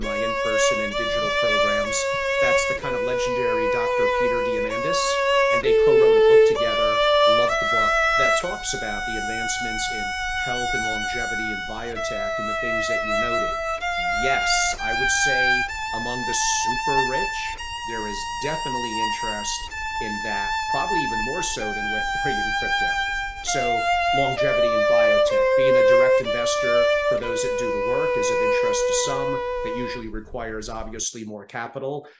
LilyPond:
\new Staff \with { instrumentName = "violin" } { \time 4/4 \tempo 4 = 64 cis''4 d''4 cis''4 b'4~ | b'4 cis''4 a'4 d''4 | e''4 fis''2.~ | fis''8. e''2 f''4 g''16~ |
g''8. a''2 ais''4~ ais''16~ | ais''4 a''2 g''4~ | g''4 f''4 d''4 c''4 | d''4 b'2. | }